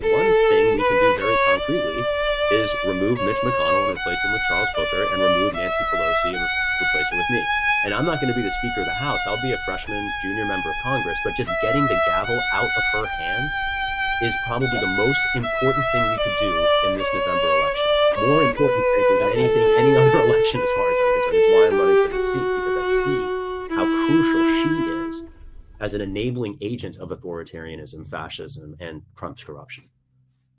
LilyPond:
\new Staff \with { instrumentName = "violin" } { \time 4/4 \tempo 4 = 76 a'4 b'8 cis''8 d''2 | cis''4 fis''4 d''4 e''4 | fis''4 gis''4 fis''2~ | fis''8 gis''2 e''4 fis''8~ |
fis''8 g''2 fis''4 e''8~ | e''8 d''4 cis''4 d''8 cis''8 b'8~ | b'8 a'4. b'4 a'8 g'8 | fis'2 e'2 | }